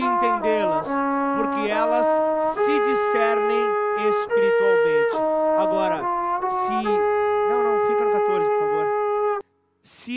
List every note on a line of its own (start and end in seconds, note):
0.00 0.41 F4
0.41 0.83 D#4
0.84 1.70 C#4
1.71 2.56 D#4
2.56 4.27 G#4
4.29 5.13 A#4
5.13 5.98 D#4
5.99 6.41 F4
6.41 6.84 F#4
6.84 9.41 G#4